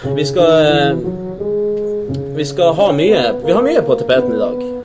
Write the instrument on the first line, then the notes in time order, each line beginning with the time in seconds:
tuba
0.03 C#3
0.36 D#3
0.67 E3
1.04 F#3
1.38 G#3
2.08 C#3
2.77 C#4
3.08 B3
3.43 A#3
4.15 B3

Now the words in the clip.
Vi skal Vi skal ha mye Vi har mye på tapeten i dag.